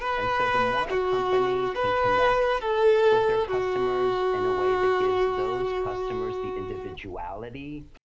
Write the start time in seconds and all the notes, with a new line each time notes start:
0.00 B4
0.90 F#4
1.75 B4
2.60 A4
3.47 F#4